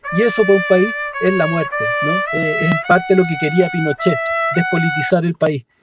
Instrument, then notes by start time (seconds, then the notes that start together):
trumpet
0.03 D5
1.13 C#5
1.71 D5
2.26 E5
2.84 F#5
3.98 E5
4.54 F#5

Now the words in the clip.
Y eso para un país es la muerte, ¿no? Eh, es en parte lo que quería Pinochet, despolitizar el país.